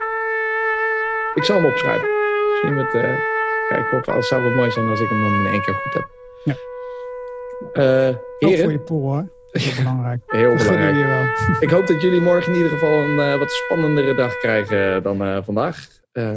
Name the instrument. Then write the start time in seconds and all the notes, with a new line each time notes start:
trumpet
0.00 A4
1.38 B4
2.02 G#4
2.70 A4
4.08 B4
4.75 C#5
6.08 B4
10.28 A4
11.65 B4
14.67 A4